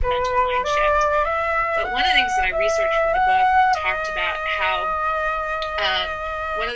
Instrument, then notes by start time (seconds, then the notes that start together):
flute
0.02 B4
0.63 D5
1.24 E5
1.84 F#5
2.51 E5
3.13 F#5
3.74 D#5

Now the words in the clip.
mental mind shift. But one of the things that I researched for the book talked about how um, one of